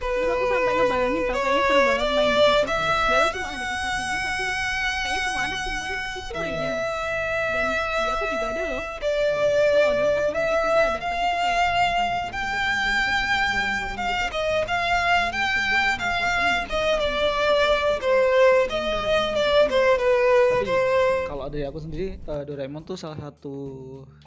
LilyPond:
\new Staff \with { instrumentName = "violin" } { \time 4/4 \tempo 4 = 90 b'2 cis''4 d''4 | e''4 fis''2.~ | fis''4. e''2~ e''8~ | e''4. d''2 e''8~ |
e''8 f''2 g''4.~ | g''4 f''8 dis''8 f''4 g''4 | f''4 dis''8 d''4. c''4 | dis''4 d''8 c''8 b'4 c''4 | }